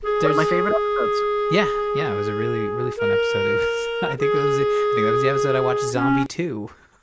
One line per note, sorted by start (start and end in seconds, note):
0.03 2.97 G#4
2.97 4.16 A#4
4.18 5.94 G#4
5.94 6.24 C#4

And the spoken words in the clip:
there's of my favorite episodes. yeah, yeah. It was a really really fun episode. It was. I think it was. I think that was the episode I watched Zombie Two.